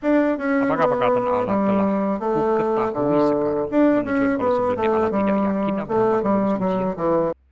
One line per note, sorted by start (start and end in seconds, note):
0.02 0.38 D4
0.38 0.74 C#4
0.74 1.46 B3
1.46 2.19 G3
2.19 2.92 A3
2.93 3.66 D3
3.70 4.04 D4
4.04 4.38 C#4
4.38 4.75 B3
4.76 5.11 A3
5.11 5.84 G3
5.88 6.22 A3
6.22 6.59 G3
6.59 6.95 F#3
6.96 7.33 E3